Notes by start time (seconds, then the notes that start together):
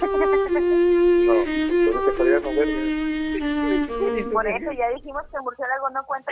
0.00 G4
0.48 F4
1.45 D#4
1.69 F4
1.91 G4
2.17 F4
2.45 D#4
3.39 D4
3.88 A#3